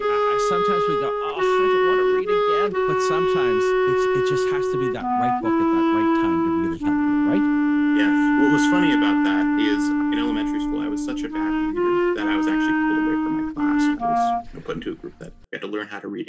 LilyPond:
\new Staff \with { instrumentName = "clarinet" } { \time 4/4 \tempo 4 = 133 gis'2. fis'4~ | fis'4 gis'4 fis'2~ | fis'2. b4 | e'2. d'4~ |
d'1~ | d'1~ | d'4 dis'4 f'4 dis'4~ | dis'2 d'4 ais4 | }